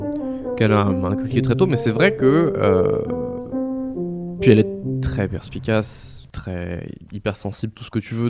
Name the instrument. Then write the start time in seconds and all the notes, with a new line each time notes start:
tuba
0.00 D4
0.20 C4
0.44 B3
0.64 G3
0.85 C4
1.31 C3
1.72 A#3
1.94 A3
2.19 G3
2.62 A3
3.05 B3
3.51 C4
3.95 F3
4.39 G3
4.82 C3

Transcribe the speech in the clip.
qu'elle a- inculqué très tôt. Mais c'est vrai que. euh, Puis elle est très perspicace, très hypersensible, tout ce que tu veux.